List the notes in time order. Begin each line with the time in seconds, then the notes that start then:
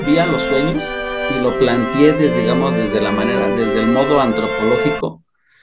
0.00 A3 C4 C5 F5
0.72 B3 G4 D5 G5
1.46 C4 C5 E5
2.17 F3 A4 D5
2.85 G3 G4 B4
3.59 C4 C5 E5
4.29 A3 A4 F5